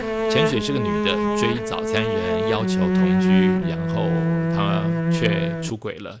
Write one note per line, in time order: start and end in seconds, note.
0.00 0.52 A3
0.52 1.56 G#3
1.57 2.58 A3
2.58 3.61 F#3
3.61 5.68 E3